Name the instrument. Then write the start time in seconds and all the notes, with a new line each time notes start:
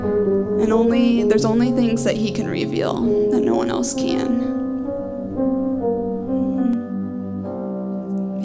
tuba
0.01 G#3
0.24 G3
0.44 G#3
0.69 A#3
0.90 C4
1.16 G#3
1.37 C#3
3.04 G#3
3.50 C#4
3.93 C4
4.84 C#4
5.36 C4
5.80 A#3
6.27 C4